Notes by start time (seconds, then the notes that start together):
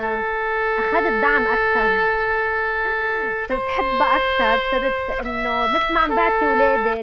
0.00 A4
3.49 C5
5.24 E5
6.08 A4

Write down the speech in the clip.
أخذت دعم أكثر صرت حبها أكثر صرت إنه مثل ما عم بعطي أولادي